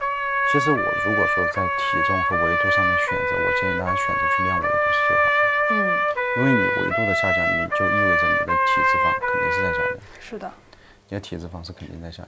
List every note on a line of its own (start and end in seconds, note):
0.00 0.76 C#5
0.76 1.53 D5
1.55 2.31 C#5
2.31 3.07 D5
3.07 3.84 B4
3.85 4.62 C#5
4.62 6.15 D5
6.15 6.90 B4
6.90 7.67 E5
7.70 8.47 D5
8.48 9.21 C5
9.21 9.98 B4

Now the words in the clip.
其实我如果说在体重和维度上面选择，我建议大家选择去量维度是最好的。嗯，因为你维度的下降，你就意味着你的体脂肪肯定是在下降，是的。你的体脂肪是肯定在下降。